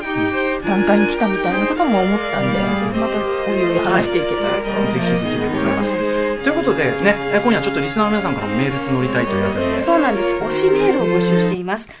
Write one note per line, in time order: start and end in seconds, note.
0.00 0.60 D#4
0.00 0.31 D#4
0.00 0.62 G4
0.00 0.58 G5
0.31 0.60 C5
0.60 1.18 D4
0.60 1.20 F4
0.60 1.49 A#4
0.60 1.15 G#5
1.15 1.76 D#4
1.15 1.73 G5
1.22 1.49 G4
1.49 1.76 G#4
1.49 1.78 C5
1.75 2.06 A#3
1.75 2.62 A#4
1.75 2.92 D5
1.75 2.90 F5
2.07 2.33 G#3
2.33 2.91 G3
2.66 2.94 G#4
2.91 3.20 C4
2.91 3.46 G4
2.91 4.06 C5
2.91 4.04 D#5
3.21 3.49 A#3
3.46 4.03 A3
3.46 4.62 F4
4.03 4.32 A#3
4.03 5.21 A#4
4.03 4.62 D5
4.38 4.65 G#3
4.64 4.92 G3
4.64 5.23 A#3
4.64 5.50 D#5
4.92 5.21 F3
5.22 5.78 D#3
5.22 6.35 D#4
5.22 5.51 G#4
5.51 5.78 G4
5.51 5.80 C#5
5.78 6.36 G#3
5.78 8.66 G#4
5.78 6.38 C5
6.35 8.10 C#3
6.35 8.37 C#4
6.35 9.24 F5
8.10 8.38 C#4
8.38 8.67 C4
8.38 8.68 D#4
8.68 8.98 A#3
8.68 8.97 C#4
8.68 9.54 C#5
8.98 9.27 G#3
8.98 9.27 C4
9.24 9.55 G3
9.24 9.54 A#3
9.24 9.81 D#5
9.54 9.83 A3
9.54 9.83 C4
9.54 10.12 C5
9.83 10.39 A#3
9.83 10.11 C#4
9.83 10.42 C#5
10.13 10.41 F4
10.13 11.00 A#4
10.39 10.97 D#3
10.39 10.68 F#4
10.39 11.54 C5
10.68 10.97 C4
10.98 11.54 F3
10.98 11.27 F4
10.98 11.54 A4
11.29 11.54 D#4